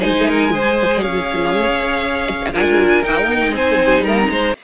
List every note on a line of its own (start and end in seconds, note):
0.00 1.02 G#3
0.00 0.51 D#4
0.00 0.27 C5
0.00 1.01 G#5
0.27 0.52 A#4
0.51 2.52 G#4
0.51 1.00 C5
1.00 2.53 C#4
1.00 2.52 C#5
1.00 2.53 F5
2.52 3.03 D4
2.52 3.03 F4
2.52 3.53 A#4
2.52 3.03 G#5
3.03 3.51 D#4
3.03 4.54 D#4
3.03 3.54 G5
3.51 4.01 C4
3.51 4.04 C5
3.51 4.03 G#5
4.01 4.26 G3
4.01 4.29 A#4
4.01 4.53 A#5
4.29 4.54 G#3
4.29 4.54 C5